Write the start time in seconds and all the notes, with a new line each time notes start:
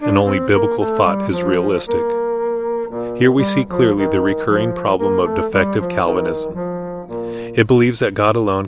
0.00 D4
0.24 C4
0.53 A#3
0.79 A3
1.03 G3
1.31 F3
1.86 A#3
2.89 A#2
3.37 G3
3.69 F3
3.96 D#3
4.48 F3
4.98 A#3
5.23 A3
5.53 G3
5.78 F3
6.04 D#3
6.54 F3
7.07 A#2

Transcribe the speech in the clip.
and only biblical thought is realistic. Here we see clearly the recurring problem of defective Calvinism. It believes that God alone